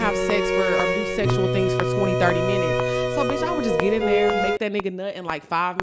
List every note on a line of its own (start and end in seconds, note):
0.00 1.21 F#3
0.00 3.98 F#4
0.00 1.19 A#4
0.00 1.22 C#5
1.23 3.37 B2
1.23 4.57 B4
1.23 3.99 D#5
3.37 3.67 B3
3.67 3.97 A#3
3.97 4.57 G#3
3.97 4.57 G#4
3.97 4.57 F5